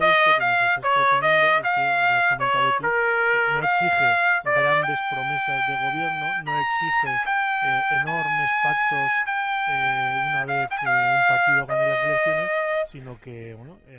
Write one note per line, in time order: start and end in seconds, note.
0.00 0.39 D#5
0.39 0.80 F5
0.83 1.21 C#5
1.21 1.62 D#5
1.63 2.39 F5
2.39 2.79 C#5
2.83 3.61 A#4
3.61 4.42 F5
4.45 4.82 D5
4.82 6.44 G5
6.45 7.05 A#5
7.05 7.25 G#5
7.26 8.06 G5
8.06 9.26 G#5
9.26 10.46 G5
10.47 10.67 F5
10.70 10.77 G5
10.77 10.85 G#5
10.85 11.66 F5
11.68 12.89 D#5